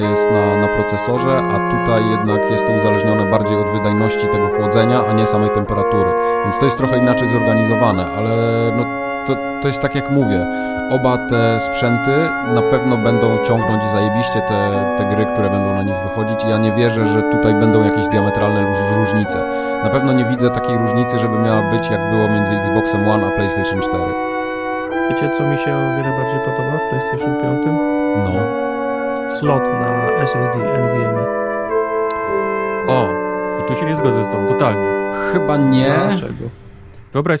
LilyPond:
<<
  \new Staff \with { instrumentName = "trumpet" } { \time 4/4 \tempo 4 = 53 c''4 cis''4 dis''4 c''4 | gis'4 cis''4 dis''4 f''4~ | f''4 fis''4 f''4 fis''4 | a''4 gis''2 fis''4 |
gis''4 fis''4 dis''4 gis''4~ | gis''4 fis''4 g''4 a''4 | fis''2 d''4 e''8 d''8 | c''2 b'2 | }
  \new Staff \with { instrumentName = "horn" } { \time 4/4 gis'2 ais'4 gis'4 | c''4 ais'4 gis'2~ | gis'2. a'8 b'8 | cis''4 d''4 cis''4 a'4 |
b'4 cis''4 b'2~ | b'2. a'4~ | a'8 b'8 cis''4 b'2 | a'2 g'2 | }
  \new Staff \with { instrumentName = "trombone" } { \time 4/4 dis'4 f'4 dis'4. f'8 | fis'4 f'4 dis'4 cis'4~ | cis'4 dis'4 cis'2 | fis'2 e'4 d'4~ |
d'4 cis'4 fis'4 e'4~ | e'4 fis'4 e'2 | d'4 cis'4 fis'4 e'4~ | e'4 d'2. | }
  \new Staff \with { instrumentName = "tuba" } { \time 4/4 gis4 f4 g4 gis4~ | gis4 ais4 c'4 cis'4~ | cis'4 c'4 cis'4 a8 gis8 | fis4 b4 cis'4 d'4 |
gis4 ais4 b4 e4 | e'4 dis'4 e'4 cis'4 | d'4 ais4 b8 a8 gis4 | a8 g8 fis4 g2 | }
>>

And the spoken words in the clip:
jest na, na procesorze, a tutaj jednak jest to uzależnione bardziej od wydajności tego chłodzenia, a nie samej temperatury. Więc to jest trochę inaczej zorganizowane, ale no, to, to jest tak jak mówię. Oba te sprzęty na pewno będą ciągnąć zajebiście te, te gry, które będą na nich wychodzić. I ja nie wierzę, że tutaj będą jakieś diametralne różnice. Na pewno nie widzę takiej różnicy, żeby miała być jak było między Xboxem One a PlayStation 4. Wiecie, co mi się o wiele bardziej podoba w PlayStation 5? No. no. Slot na SSD NVMe. O, i tu się nie zgodzę z tą, totalnie. Chyba nie. Dlaczego? Wyobraź